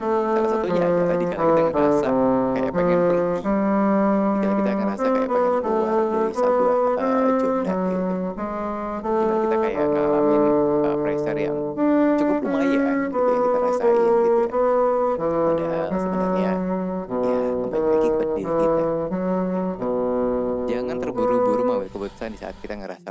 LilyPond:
\new Staff \with { instrumentName = "bassoon" } { \time 4/4 \tempo 4 = 88 a4 f4 e8 d8 c4 | f4 g2~ g16 c'8 b16~ | b16 a4 b4 c'4 fis8.~ | fis16 gis4 a4 d4.~ d16~ |
d4~ d16 d'4 cis'4 b8.~ | b16 ais4 b4 e4 fis8.~ | fis4 b,4 dis4 e4 | fis4 b,2 b4 | }